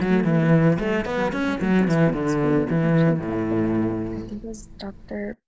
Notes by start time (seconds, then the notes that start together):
0.00 F#3
0.24 E3
0.79 A3
1.05 B3
1.32 C#4
1.60 F#3
1.87 E3
2.13 D3
2.69 E3
3.19 A2